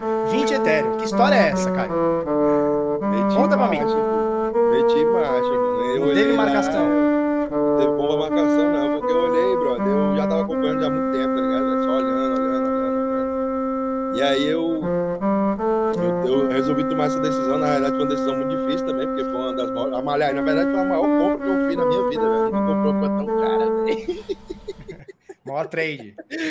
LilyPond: \new Staff \with { instrumentName = "bassoon" } { \time 4/4 \tempo 4 = 80 a4. g8 fis8 e8 d4 | g4 a4 ais4 b4 | cis'4 d'4 d4 d'4 | b4 g4 c'2~ |
c'2.~ c'8. f16~ | f16 g8 a8 f8 c'2~ c'16~ | c'2. cis'4 | d'8 cis'8 b8 a8 g4 a4 | }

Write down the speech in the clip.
20 Ethereum. Que história é essa, Caio? Meti Conta pra marcha, mim. Filho. Meti marcha, mano. Eu Não teve marcação. Lá, eu... Não teve bomba marcação, não, porque eu olhei, brother, eu já tava acompanhando já há muito tempo, tá ligado? Só olhando, olhando, olhando, olhando. E aí eu, eu, eu resolvi tomar essa decisão. Na verdade, foi uma decisão muito difícil também, porque foi uma das maiores. Aliás, na verdade, foi a maior compra que eu fiz na minha vida, velho. Nunca comprei coisa tão cara, velho. Maior trade.